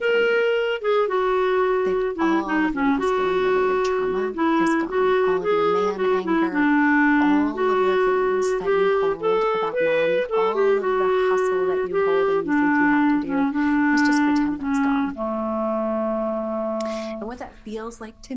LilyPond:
\new Staff \with { instrumentName = "clarinet" } { \time 4/4 \tempo 4 = 111 ais'4. gis'8 fis'2 | e'8 dis'8 cis'8 fis'2~ fis'8 | e'4 fis'4 gis'4 fis'8 e'8 | d'2 fis'2 |
g'4 a'4 b'4 a'8 g'8 | fis'2 g'4 d'4~ | d'8 cis'8 d'2 cis'4 | a1 | }